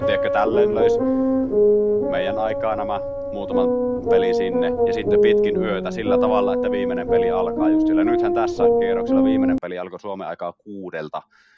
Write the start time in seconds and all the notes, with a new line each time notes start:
0.00 C#4
0.52 G#3
0.79 A#3
0.98 C4
1.50 G#3
2.01 C#4
3.51 B3
4.05 A#3
4.51 B3
4.76 A#3
5.05 G#3
5.52 F#3
6.05 B3
7.08 A#3
7.56 D#4
8.05 F4
8.58 A#3
9.07 C4